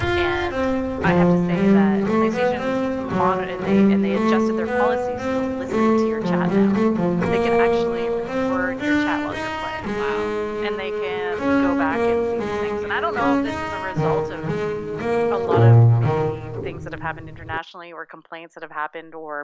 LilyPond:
\new Staff \with { instrumentName = "double bass" } { \time 4/4 \tempo 4 = 116 f'4 c'4 f4 g4 | a8 b8 c'4 fis4 g4 | a4 b4 c'4 a4 | f8 g8 a8 f8 ais2 |
c'4 d'4 dis'4 gis4~ | gis2 cis'4 ais4 | gis4. cis'8 dis'4 dis4 | gis4 ais4 ais,4 dis4 | }